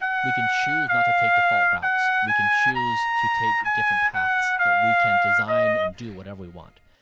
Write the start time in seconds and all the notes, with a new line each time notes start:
0.00 F#5
0.87 F5
1.81 F#5
2.27 G#5
2.74 A#5
3.64 G#5
4.13 F#5
4.58 F5
5.47 D#5